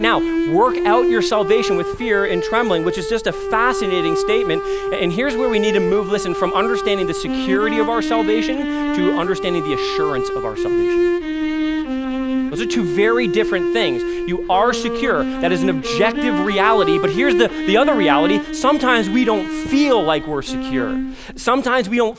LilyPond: \new Staff \with { instrumentName = "viola" } { \time 4/4 \tempo 4 = 91 e'4 f'4 g'4 a'4~ | a'4 g'2. | a'4 g'2 c'8 d'8 | dis'4 d'4 g'2 |
f'4 dis'4 c'4 f'4~ | f'2 ais4 c'4 | ais8 d'8 g'4 f'8 dis'8 d'4 | dis'2. c'4 | }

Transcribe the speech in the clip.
now, work out your salvation with fear and trembling, which is just a fascinating statement. And here's where we need to move, listen, from understanding the security of our salvation to understanding the assurance of our salvation. Those are two very different things. You are secure. That is an objective reality. But here's the, the other reality sometimes we don't feel like we're secure. Sometimes we don't